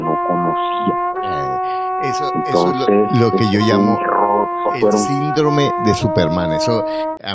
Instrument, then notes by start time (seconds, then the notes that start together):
trombone
0.00 F4
1.15 F#4
3.58 F4
4.79 F#4
5.39 F4
5.99 D#4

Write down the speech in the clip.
no conocía. Eh, eso, eso, es lo, que yo llamo el síndrome de Superman. Eso a